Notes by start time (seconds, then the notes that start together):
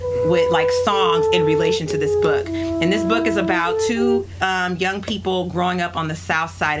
0.00 B4
0.89 A4
1.85 G#4
2.44 E4
3.65 A4
3.95 G4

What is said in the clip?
with like songs in relation to this book. And this book is about two um, young people growing up on the south side